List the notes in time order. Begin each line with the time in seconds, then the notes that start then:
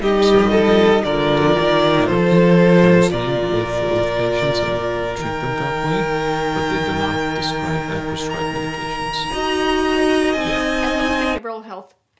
0.00 G3 D#4 G4 D#5
0.50 A4
1.04 D3 F4 A#4 D5
1.59 D#3
2.06 F3 A4 C5
3.10 A#2 A#4 D5
5.17 D#3 D#4 G5
8.29 A#5
9.31 D#4 F#4 D#5
10.33 C4 D#4 G#5